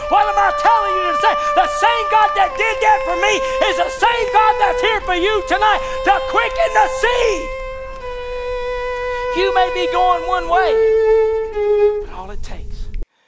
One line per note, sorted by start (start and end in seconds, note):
0.00 2.49 D5
2.49 3.99 C5
3.99 4.99 B4
5.00 8.00 C5
8.00 10.50 B4
10.52 11.52 A4
11.52 12.02 G#4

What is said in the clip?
What am I telling you to say? The same God that did that for me is the same God that's here for you tonight to quicken the seed. You may be going one way, but all it takes,